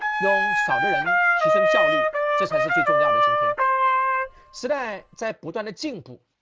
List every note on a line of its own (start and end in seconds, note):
0.00 0.69 G#5
0.69 1.05 G5
1.05 1.40 F5
1.40 2.12 D#5
2.13 2.49 D5
2.50 2.68 D#5
2.69 2.85 F5
2.85 3.57 D5
3.58 4.30 C5